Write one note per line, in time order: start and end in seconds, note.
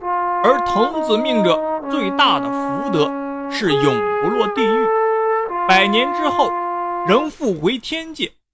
0.00 0.91 F4
0.91 1.81 D#4
1.81 3.63 C#4
3.68 4.56 G#4
4.56 5.47 A4
5.48 7.30 F4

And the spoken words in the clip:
而童子命者最大的福德是永不落地狱，百年之后仍复回天界，